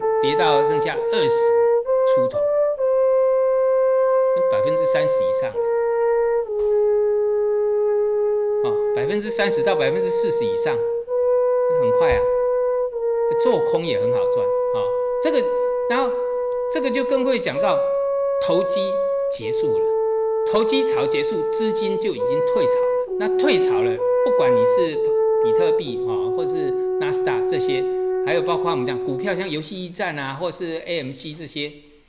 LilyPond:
\new Staff \with { instrumentName = "horn" } { \time 4/4 \tempo 4 = 65 a'4 ais'4 c''8 d''8 c''4~ | c''2 ais'4 gis'4~ | gis'2 ais'2 | b'2 ais'4 b'4~ |
b'2. cis''4~ | cis''4 a'2. | b'4 fis'4 b'4 a'4 | fis'1 | }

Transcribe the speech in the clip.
跌到剩下二十出头，那百分之三十以上哎，哦，百分之三十到百分之四十以上，很快啊，做空也很好赚啊。这个，然后这个就更会讲到投机结束了，投机潮结束，资金就已经退潮了。那退潮了，不管你是。比特币啊，或是纳斯达这些，还有包括我们讲股票，像游戏驿站啊，或是 AMC 这些，